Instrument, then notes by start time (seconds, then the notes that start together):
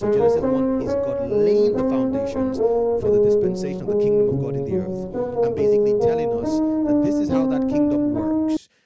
tuba
0.01 G#3
0.19 A#3
0.42 C4
0.86 C#4
1.29 G#3
1.74 C4
2.11 C#4
2.35 C4
2.58 A#3
3.01 G#3
3.41 F#3
3.86 G#3
4.30 C#3
4.69 F#3
5.14 B3
5.35 A#3
5.57 G#3
5.99 A#3
6.42 D#4
6.85 D4
7.29 C4
7.71 D4
8.14 D#4